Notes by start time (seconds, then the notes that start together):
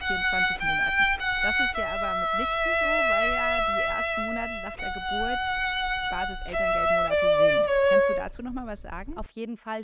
0.00 F#5
0.59 G5
1.19 F#5
1.74 E5
4.78 F#5
6.52 E5
7.10 D5
7.67 C#5